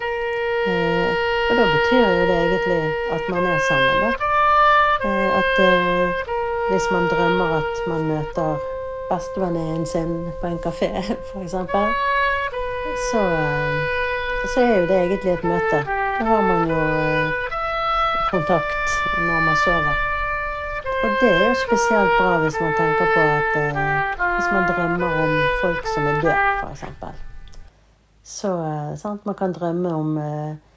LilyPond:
\new Staff \with { instrumentName = "oboe" } { \time 4/4 \tempo 4 = 72 ais'1 | c''4 d''4 c''4. ais'8~ | ais'2 c''2~ | c''2 cis''4 b'4~ |
b'2~ b'8 a'8 g'8 a'8 | b'4 e''4 d''2~ | d''4 c''4 ais'4 a'4~ | a'8 g'8 f'4 b'4 a'8 g'8 | }